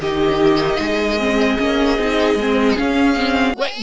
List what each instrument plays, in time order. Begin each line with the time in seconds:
0.00 cello D#3, viola D#4, violin G4 D#5
0.78 cello G#3, violin G#4
1.18 viola C4
1.58 cello A#3, viola C#4
1.98 cello C4, viola D#4
2.35 cello G#3, viola C4
2.76 viola C#4, cello C#4, violin F5
3.17 viola C4